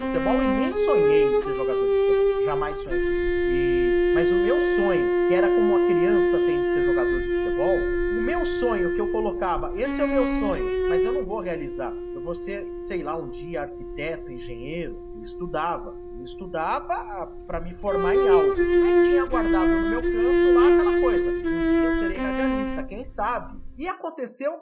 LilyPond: \new Staff \with { instrumentName = "viola" } { \time 4/4 \tempo 4 = 84 c'4 gis'4 g'2 | f'1~ | f'1~ | f'4.~ f'16 cis'4 fis'4 f'16~ |
f'1~ | f'1~ | f'4 g'4 f'4 e'4 | f'2 e'4 c'4 | }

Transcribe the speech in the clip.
futebol e nem sonhei em ser jogador de futebol. Jamais sonhei com isso. E, mas o meu sonho, que era como uma criança tem de ser jogador de futebol, o meu sonho que eu colocava, esse é o meu sonho, mas eu não vou realizar. Eu vou ser, sei lá, um dia arquiteto, engenheiro. Eu estudava. E estudava para me formar em algo. Mas tinha guardado no meu canto lá aquela coisa. Um dia serei radialista, quem sabe? E aconteceu